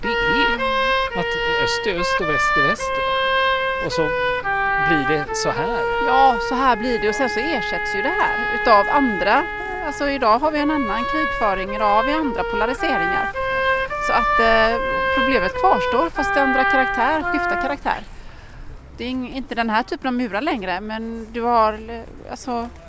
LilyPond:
\new Staff \with { instrumentName = "oboe" } { \time 4/4 \tempo 4 = 108 ais'4 c''4 ais'4. c''8 | d''4 c''2 b'4 | g'4. a'8 ais'2 | gis'1~ |
gis'2. cis''4~ | cis''4 c''4 ais'4 g'4 | c''4 d''4. c''4. | b'4 g'2 f'4 | }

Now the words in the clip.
det är. Mm. Att öst är öst och väst är väst. Och så blir det så här. Ja, så här blir det och sen så ersätts ju det här utav andra. Alltså idag har vi en annan krigföring, idag har vi andra polariseringar. Så att eh, problemet kvarstår fast det ändrar karaktär, skiftar karaktär. Det är inte den här typen av murar längre men du har, alltså